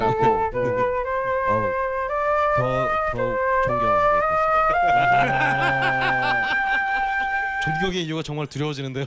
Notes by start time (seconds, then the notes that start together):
0.00 A4
0.52 B4
1.04 C5
2.08 D5
2.61 D#5
3.17 C5
3.68 D5
4.20 D#5
4.72 F5
5.27 G5